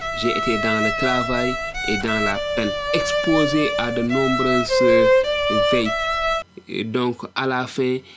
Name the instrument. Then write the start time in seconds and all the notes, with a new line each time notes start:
violin
0.00 E5
1.73 F#5
2.07 E5
2.34 D5
4.09 E5
4.68 C5
5.23 D5
5.84 E5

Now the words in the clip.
J'ai été dans le travail et dans la peine, exposé à de nombreuses veilles, donc à la faim